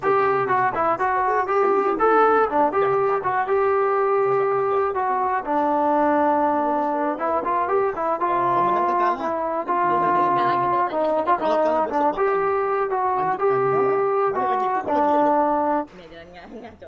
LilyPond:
\new Staff \with { instrumentName = "trombone" } { \time 4/4 \tempo 4 = 121 g'4 fis'8 e'8 fis'4 g'4 | a'4 d'8 g'4 fis'8 g'4~ | g'2 fis'4 d'4~ | d'2~ d'8 e'8 f'8 g'8 |
e'8 f'2 e'4 f'8~ | f'2 dis'8. f'16 dis'4 | d'8 g'4. fis'4 g'4~ | g'4 fis'4 d'2 | }